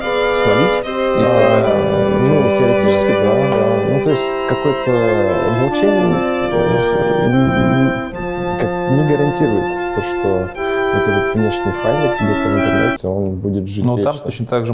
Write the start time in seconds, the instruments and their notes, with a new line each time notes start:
0.00 bassoon B3, horn G#4, violin D5 F5
0.82 bassoon C4, horn G4, violin C5 D#5
1.62 bassoon G3, violin B4 D5
4.07 bassoon E4, violin C5 A#5
4.86 bassoon F4, horn F4, violin A5
5.26 bassoon E4
5.69 bassoon D4, violin D5
6.10 bassoon C4
6.50 bassoon A#3, violin G5
7.30 bassoon C4, horn E4, violin C5
8.10 bassoon F3, horn F4, violin A5
9.74 bassoon F4
10.54 bassoon E4, horn G4, violin G5
11.35 horn F4, bassoon F4, violin A5
11.74 violin D5
12.17 bassoon C#4, horn E4, violin E5
12.56 violin G5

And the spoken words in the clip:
свалить, и тогда а, ну, теоретически, да, да. Ну, то есть какой-то блокчейн э, как не гарантирует то, что вот этот внешний файлик где-то в интернете, он будет жить Ну, там точно так же